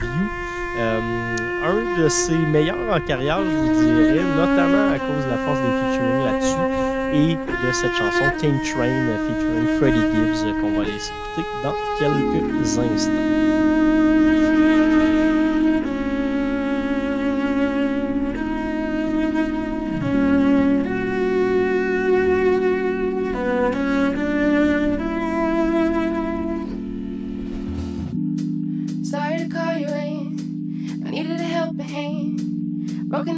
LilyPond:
\new Staff \with { instrumentName = "cello" } { \time 4/4 \tempo 4 = 72 f'1 | dis'4 cis'4 c'2~ | c'4 f'4 dis'2~ | dis'4 gis'2 dis'4~ |
dis'2. cis'4~ | cis'2 dis'2 | cis'4 fis'2. | b8 cis'8 d'4 e'2 | }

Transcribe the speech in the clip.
You. un de ses meilleurs en carrière, je vous dirais, notamment à cause de la force des featuring là-dessus et de cette chanson King Train featuring Freddie Gibbs qu'on va laisser écouter dans quelques instants. Broken